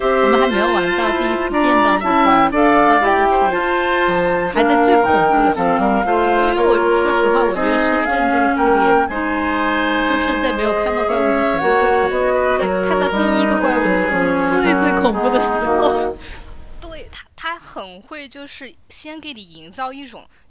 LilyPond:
<<
  \new Staff \with { instrumentName = "flute" } { \time 4/4 \tempo 4 = 119 e''4 a''2 ais''4 | a''8 g''8 f''4 g''4 a''4~ | a''4 f''4 g''4 f''4~ | f''4 cis''2 dis''4 |
f''4 g''4 gis''2~ | gis''4 dis''4 e''4 fis''4 | dis''4 cis''4 dis''4 b'4 | cis''4 ais'4 gis'4 fis'4 | }
  \new Staff \with { instrumentName = "oboe" } { \time 4/4 c''2. d''4 | e''4 d''4. c''4.~ | c''4 ais'2 a'8 ais'8 | c''4 ais'2 gis'4~ |
gis'4 ais'4 c''2~ | c''2 cis''2~ | cis''8 b'8 ais'2 gis'4~ | gis'4 fis'4 dis'2 | }
  \new Staff \with { instrumentName = "clarinet" } { \time 4/4 g'4 f'2. | e'4 a'4 g'4 f'4~ | f'4 d'4 dis'8 d'8 c'4 | f'2. dis'4 |
cis'2 dis'2~ | dis'4 gis'2 fis'4~ | fis'2 dis'2 | cis'2 b4 ais4 | }
  \new Staff \with { instrumentName = "bassoon" } { \time 4/4 c'4 f'4 e'4 d'4 | cis'4 d'4 e'4 f'4 | f4 ais4 dis4 f8 g8 | a4 ais2 c'4 |
cis'4 ais4 gis2~ | gis2 cis'4 ais4 | b4 fis4 g4 gis8 fis8 | f4 fis4 gis4 dis4 | }
>>